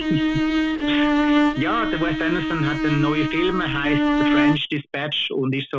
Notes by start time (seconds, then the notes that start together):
0.00 D#4
0.80 D4
1.54 D#4
3.83 D4